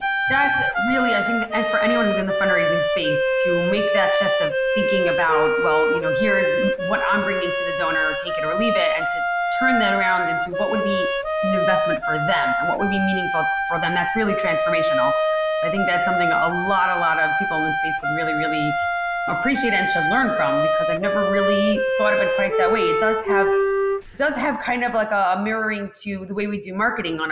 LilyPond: \new Staff \with { instrumentName = "clarinet" } { \time 4/4 \tempo 4 = 80 g''4 f''4 dis''4 d''4 | c''4 d''4 c''4 ais'4 | c''4 cis''2 dis''4 | f''2 cis''4 dis''4 |
f''4 g''2 dis''4~ | dis''4 f''4 g''2 | f''2 g''4 dis''4 | d''4 c''4 a'4 g'4 | }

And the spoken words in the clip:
That's really, I think, and for anyone who's in the fundraising space to make that shift of thinking about, well, you know, here's what I'm bringing to the donor, take it or leave it, and to turn that around into what would be an investment for them and what would be meaningful for them. That's really transformational. So I think that's something a lot, a lot of people in the space would really, really appreciate and should learn from because I've never really thought of it quite that way. It does have it does have kind of like a, mirroring to the way we do marketing on